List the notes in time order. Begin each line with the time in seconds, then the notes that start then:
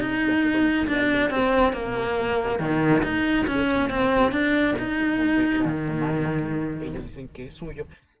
0.00 D#4
0.87 D4
1.30 C4
1.73 A#3
2.59 D#3
3.03 D#4
3.47 C#4
3.89 C4
4.31 D4
4.78 D#4
5.64 D#3